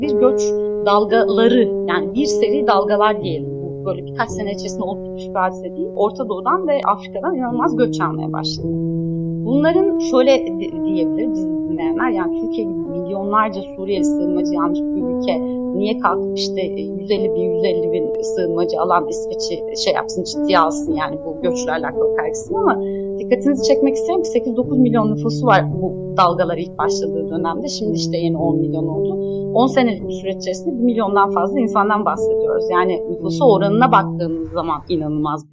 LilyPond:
\new Staff \with { instrumentName = "tuba" } { \time 4/4 \tempo 4 = 56 gis4 g4 gis4 cis4 | fis2. dis4 | e4 e'4 dis'4 e'4 | cis'4 d'4 b4 g4 |
a2. d'8 cis'8 | b8 a8 g4 a4 d4 | fis4 g8 fis8 e8 d8 g4 | fis4 g4 a4 e4 | }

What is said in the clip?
bir göç dalgaları yani bir seri dalgalar diyelim. Bu böyle birkaç sene içerisinde olup bitmiş bir hadise değil. Orta Doğu'dan ve Afrika'dan inanılmaz göç almaya başladı. Bunların şöyle diyebilir bizi dinleyenler yani Türkiye gibi milyonlarca Suriyeli sığınmacı almış bir ülke niye kalkıp işte 150 e, bin 150 bin sığınmacı alan İsveç'i şey yapsın ciddiye alsın yani bu göçle alakalı kaygısını ama dikkatinizi çekmek isterim ki 8-9 milyon nüfusu var bu dalgalar ilk başladığı dönemde. Şimdi işte yeni 10 milyon oldu. 10 senelik bir süreç içerisinde 1 milyondan fazla insandan bahsediyoruz. Yani nüfusu oranına baktığımız zaman inanılmaz